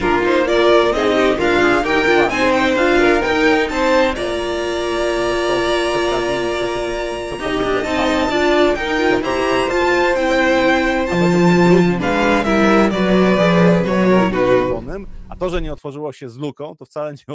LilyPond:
<<
  \new Staff \with { instrumentName = "violin" } { \time 4/4 \tempo 4 = 130 ais'8 c''8 d''4 dis''4 f''4 | g''4 gis''8 g''8 f''4 g''4 | a''4 ais''2.~ | ais''1~ |
ais''4 a''2 g''4 | ais''4 a''4 g''2 | a''2 f''4 e''4 | d''2 cis''4 b'4 | }
  \new Staff \with { instrumentName = "violin" } { \time 4/4 f'4 ais'4 gis'8 g'8 f'4 | ais'4 c''4. ais'4. | c''4 d''2.~ | d''1 |
dis''2 d''4 ais'4 | c''1~ | c''2 b'4 ais'4 | b'2~ b'8 ais'8 fis'4 | }
  \new Staff \with { instrumentName = "viola" } { \time 4/4 d'8 dis'8 f'4 dis'4 ais'8 gis'8 | g'8 f'8 dis'4 f'4 dis'4~ | dis'4 f'2.~ | f'1 |
g'4 dis'4 f'4 dis'8 f'8 | g'4 f'4 e'2 | f'2 d'4 e'4 | fis'4 gis'4 fis'8. e'16 dis'4 | }
  \new Staff \with { instrumentName = "cello" } { \time 4/4 ais2 c'4 d'4 | dis'8 d'8 c'4 d'4 dis'4 | c'4 ais2.~ | ais1 |
dis'8 d'8 c'4 d'4 dis'4 | e'4 f'4 c'2 | f2 gis4 g4 | fis4 f4 fis4 b,4 | }
>>